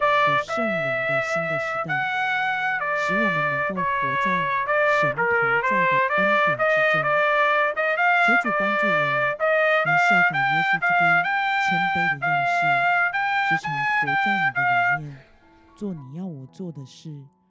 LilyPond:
\new Staff \with { instrumentName = "trumpet" } { \time 4/4 \tempo 4 = 128 d''4 e''2. | fis''2 d''2 | cis''2 d''4 ais'4 | c''4 d''4 dis''4 d''4~ |
d''8 dis''8 f''4 d''2 | dis''4 f''4 g''4 f''4 | g''2 f''2 | g''4 gis''4 g''4 f''4 | }